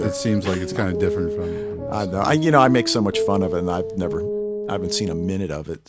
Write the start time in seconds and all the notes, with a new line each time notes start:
0.00 C#4
0.43 F#3
0.89 G#3
1.78 C#4
2.21 D#4
2.63 E4
3.11 A3
4.01 G#3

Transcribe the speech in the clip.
It seems like it's kind of different from. from. I know, I, you know, I make so much fun of it, and I've never, I haven't seen a minute of it.